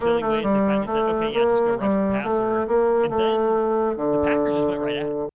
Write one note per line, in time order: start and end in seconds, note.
0.00 0.20 A#3
0.20 0.42 A3
0.42 0.86 G3
0.86 1.30 A3
1.34 1.78 A#3
1.79 2.23 G3
2.23 2.67 A3
2.67 3.09 A#3
3.09 3.96 A3
3.96 5.28 D3